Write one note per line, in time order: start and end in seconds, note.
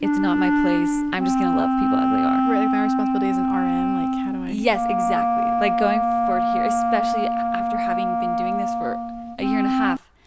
0.00 1.15 D4
1.15 4.68 C4
4.68 9.37 A#3
9.37 9.96 C4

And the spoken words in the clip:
It's not my place. I'm just gonna love people as they are. Right, like my responsibility as an RM. Like, how do I? Yes, exactly. Like going forward here, especially after having been doing this for a year and a half